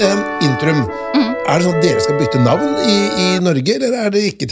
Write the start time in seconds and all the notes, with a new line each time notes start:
0.00 D4 F#4 A4 D5
0.87 C#4 E4 E5
1.30 B4
1.69 A3 A4 C#5
2.54 D4 D5 F#5
2.97 C#5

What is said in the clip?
um, Intrum, er det sånn at dere skal bytte navn i, i Norge, eller er det ikke